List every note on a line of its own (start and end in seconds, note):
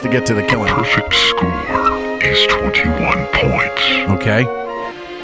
0.00 0.55 C4
0.00 0.57 D#4
0.00 1.09 G#4
0.00 0.56 D#5
0.56 1.10 C#4
0.56 0.85 C#4
0.56 1.11 F5
0.85 1.11 D#4
1.10 1.64 A#3
1.10 1.65 F4
1.10 1.66 A#4
1.10 1.66 C#5
1.66 2.22 C4
1.66 2.20 D#4
1.66 2.20 G#4
1.66 2.75 D#5
2.20 2.75 G#3
2.20 4.38 G#4
2.20 2.74 C5
2.74 3.84 C#4
2.74 4.92 C#5
2.74 4.39 F5
3.87 4.41 C4
4.39 4.92 A#3
4.39 4.65 F#4
4.39 4.67 F#5
4.65 4.92 F4
4.65 4.92 A#5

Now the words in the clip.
to get to the killing. Perfect score is 21 points. Okay.